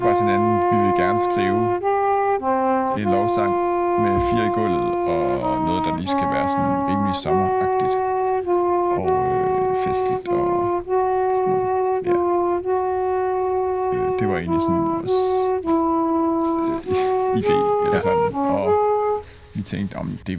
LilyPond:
\new Staff \with { instrumentName = "saxophone" } { \time 4/4 \tempo 4 = 100 f'2. g'4 | c'4 f'2.~ | f'4 dis'4 cis'2 | fis'2 f'4 fis'4~ |
fis'4 f'4 fis'2 | f'4 fis'2. | e'4 fis'4 e'2 | fis'4 gis'4 ais'8 cis'8 gis'4 | }